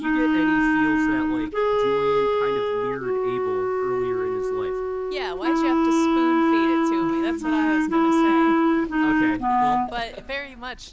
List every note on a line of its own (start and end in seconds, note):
0.00 1.48 D#4
1.52 2.98 G#4
2.98 5.42 F#4
5.42 7.39 E4
7.39 7.88 D#4
7.88 8.87 E4
8.88 9.37 D#4
9.39 9.88 B3